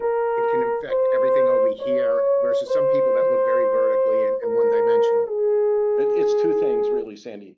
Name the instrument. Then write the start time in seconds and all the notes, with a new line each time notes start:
horn
0.00 A#4
0.88 C5
1.78 C#5
2.66 C5
4.41 A#4
5.27 G#4